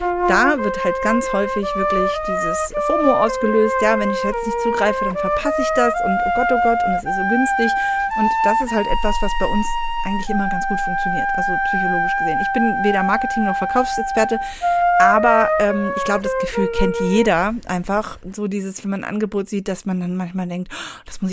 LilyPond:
\new Staff \with { instrumentName = "flute" } { \time 4/4 \tempo 4 = 111 f'4 c''2 d''4 | dis''4 d''4 c''2 | ais'4 c''8 d''8 dis''4 f''4~ | f''4 g''2 a''4 |
ais''2. g''4~ | g''1~ | g''2. f''4 | dis''4 cis''4 c''8 ais'4. | }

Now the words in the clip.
da wird halt ganz häufig wirklich dieses FOMO ausgelöst. Ja, wenn ich jetzt nicht zugreife, dann verpasse ich das und oh Gott, oh Gott, und es ist so günstig. Und das ist halt etwas, was bei uns eigentlich immer ganz gut funktioniert, also psychologisch gesehen. Ich bin weder Marketing noch Verkaufsexperte, aber ähm, ich glaube, das Gefühl kennt jeder einfach. So dieses, wenn man ein Angebot sieht, dass man dann manchmal denkt, oh, das muss